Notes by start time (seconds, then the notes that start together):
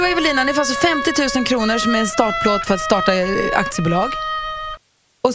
0.00 C#5
1.58 D#5
2.12 E5
2.65 D#5
3.21 C#5
3.73 D#5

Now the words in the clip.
och Evelina, ni får alltså 50 000 kronor som är en startplåt för att starta eh, aktiebolag. Och